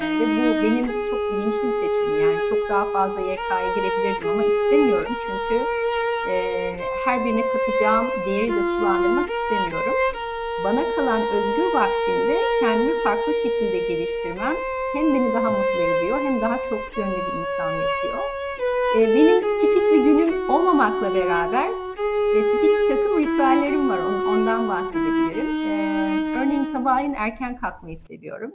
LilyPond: \new Staff \with { instrumentName = "violin" } { \time 4/4 \tempo 4 = 71 dis'4 gis'2. | ais'4 gis'4 ais'2 | c''2 f'4 ais'8 c''8 | ais'1~ |
ais'4 c''2. | cis''2 b'8 a'8 gis'4 | fis'2 gis'4. e'8 | fis'4. e'8 dis'2 | }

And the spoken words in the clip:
ve bu benim çok bilinçli bir seçimim. Yani çok daha fazla YK'ya girebilirdim ama istemiyorum. Çünkü e, her birine katacağım değeri de sulandırmak istemiyorum. Bana kalan özgür vaktimde kendimi farklı şekilde geliştirmem hem beni daha mutlu ediyor hem daha çok yönlü bir insan yapıyor. E, benim tipik bir günüm olmamakla beraber e, tipik bir takım ritüellerim var. On, ondan bahsedebilirim. E, örneğin sabahleyin erken kalkmayı seviyorum.